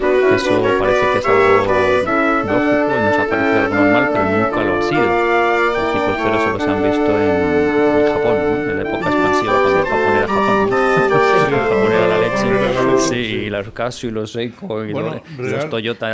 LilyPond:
<<
  \new Staff \with { instrumentName = "trumpet" } { \time 4/4 \tempo 4 = 146 b'4. cis''8 d''4 e''4 | d''4 e''4 fis''4 a''4 | g''4 f''4 e''4 d''4 | f''2 g''2 |
fis''1~ | fis''4. g''8 a''4 g''4 | a''4 ais''4 a''4 g''4 | f''8 e''8 d''2 c''4 | }
  \new Staff \with { instrumentName = "viola" } { \time 4/4 fis'4 b'8 ais'8 b'4 cis''4 | b'4 a'2.~ | a'1 | d''2. cis''4 |
a'1~ | a'2 d''2 | c''4 d''4 dis''4 d''4 | c''2~ c''8 b'8 g'4 | }
  \new Staff \with { instrumentName = "horn" } { \time 4/4 d'8 e'8 fis'2 g'4 | fis'4 e'4 d'2 | e'4 d'4. cis'8 f'4~ | f'2 e'8 d'8 e'4 |
d'1~ | d'4. e'8 fis'4 g'4 | fis'4 g'2. | a'2 g'8. f'16 e'4 | }
  \new Staff \with { instrumentName = "bassoon" } { \time 4/4 b8 cis'8 d'8 cis'8 b4 ais4 | b4 cis'4 d'2 | cis'4 d'4 a4 d4 | ais2. a4 |
d'2 d2~ | d2 d'4 b4 | a4 g4 c'4 ais4 | a8 g8 f4 g4 c4 | }
>>